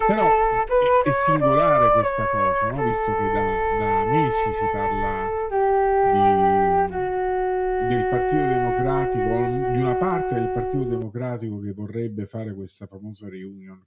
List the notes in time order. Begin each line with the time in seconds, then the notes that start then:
0.00 A4
0.69 B4
1.03 C#5
1.40 D5
2.03 C#5
2.77 A4
5.50 G4
6.90 F#4